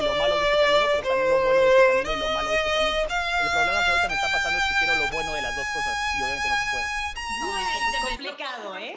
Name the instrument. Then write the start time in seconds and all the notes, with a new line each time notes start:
violin
0.00 D5
1.04 C5
2.04 D#5
3.09 F5
4.09 G5
5.11 G#5
7.15 A#5